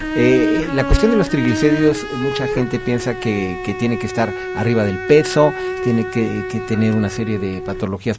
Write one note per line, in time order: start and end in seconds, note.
0.00 0.63 D#4
0.65 1.28 C#4
1.28 1.91 D#4
1.91 2.55 G#4
2.59 7.82 F#4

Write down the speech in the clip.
Eh, la cuestión de los triglicéridos, mucha gente piensa que, que tiene que estar arriba del peso, tiene que, que, tener una serie de patologías